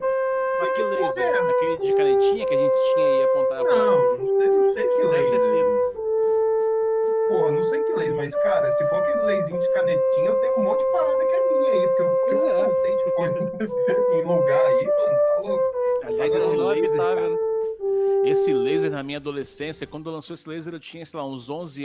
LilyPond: \new Staff \with { instrumentName = "horn" } { \time 4/4 \tempo 4 = 101 c''2 b'4 g'4 | c''2 b'4 g'4 | b'2 a'2~ | a'2 d''2 |
c''1~ | c''2. b'4 | c''4 d''4 c''8 b'8 a'4~ | a'2 g'2 | }